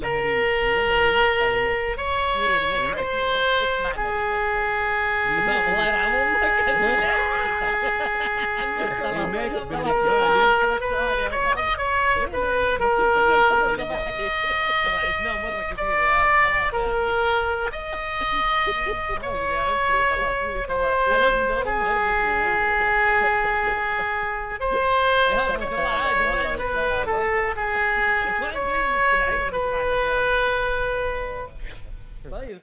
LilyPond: \new Staff \with { instrumentName = "oboe" } { \time 4/4 \tempo 4 = 61 ais'2 cis''4 c''4 | gis'1~ | gis'2 ais'4 b'8 cis''16 dis''16 | cis''8 b'8 ais'4 dis''2 |
d''4 ais'4 dis''4. cis''8~ | cis''4 c''4 gis'2~ | gis'4 c''4 cis''4 b'8 a'8 | gis'4 cis''4 b'2 | }